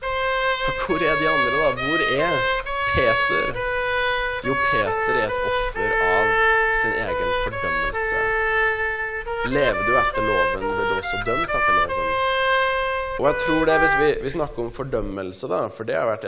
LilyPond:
\new Staff \with { instrumentName = "oboe" } { \time 4/4 \tempo 4 = 136 c''2 cis''2 | dis''4 c''4 cis''2 | b'2 cis''4 a'4 | b'4 a'2. |
b'4 cis''4 a'2~ | a'4 ais'8 c''8 d''4 c''4 | ais'4 f''8 e''8 d''4 c''4~ | c''2 b'4 g'4 | }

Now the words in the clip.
For hvor er de andre, da? Hvor er Peter? Jo, Peter er et offer av sin egen fordømmelse. Lever du etter loven, blir du også dømt etter loven. Og jeg tror det, Hvis vi, vi, snakker om fordømmelse, da, for det har vært